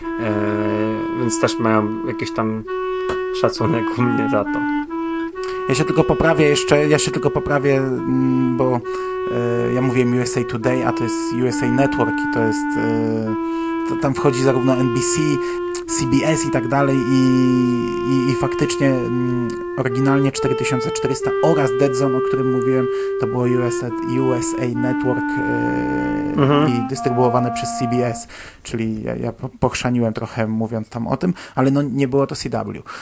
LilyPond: \new Staff \with { instrumentName = "clarinet" } { \time 4/4 \tempo 4 = 68 e'2. fis'4 | e'8 cis'8 d'8 e'8 fis'2~ | fis'4 e'4 fis'2 | e'4 d'2 e'4 |
f'2 e'4 f'4~ | f'2~ f'8 g'8 a'4 | g'2~ g'8 f'8 e'4 | d'2 c'8 ais4. | }